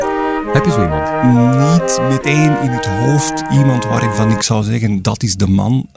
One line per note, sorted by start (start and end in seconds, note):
0.00 0.43 D#4
0.00 0.41 G4
0.00 0.44 A#4
0.00 0.67 D#5
0.43 0.87 G#3
0.43 0.87 G#4
0.43 0.67 C5
0.67 0.87 D5
0.67 0.89 F5
0.87 1.32 D#3
0.87 1.54 A#4
0.87 1.32 D#5
0.87 1.34 G5
1.32 1.76 A#3
1.32 1.78 D5
1.32 1.76 F5
1.56 1.77 G#4
1.76 2.21 C4
1.76 2.19 G4
1.76 2.21 C5
1.76 2.20 D#5
2.19 2.66 D4
2.19 2.64 F4
2.19 3.55 A#4
2.19 2.66 F5
2.66 3.10 D#4
2.66 4.42 D#4
2.66 3.54 G5
3.10 3.55 D#3
3.54 4.42 G#3
3.54 4.42 C5
3.54 4.42 G#5